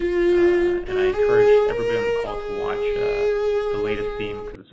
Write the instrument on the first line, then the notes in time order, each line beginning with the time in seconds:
viola
0.00 F4
0.87 F#4
1.13 G#4
1.70 A#4
2.25 G#4